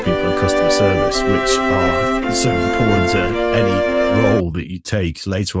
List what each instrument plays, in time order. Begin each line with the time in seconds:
0.00 cello B3, viola D4, violin G4 D5
1.11 viola C4, cello C4, violin E5
2.21 cello A3, violin F4 F5
3.29 viola A#3, cello A#3, violin D5
3.85 viola C4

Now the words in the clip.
people and customer service, which are so important to any role that you take later